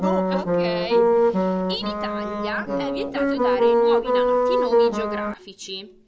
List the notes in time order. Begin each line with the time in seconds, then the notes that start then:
0.00 F#3
0.44 F3
0.88 A#3
1.32 F#3
1.81 G#3
2.65 C#3
3.14 C#4
3.36 B3
3.57 A#3
4.03 B3
4.69 A#3
4.90 G#3